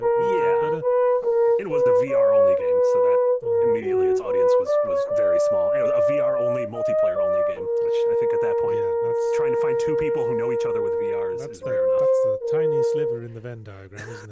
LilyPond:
\new Staff \with { instrumentName = "horn" } { \time 4/4 \tempo 4 = 145 ais'2 b'4 ais'4 | b'4 cis''4~ cis''16 b'4.~ b'16~ | b'16 ais'4 fis'4 b'4 d''8 cis''16~ | cis''16 d''2.~ d''8.~ |
d''16 dis''4 d''4 ais'4.~ ais'16~ | ais'1~ | ais'1 | c''2 ais'2 | }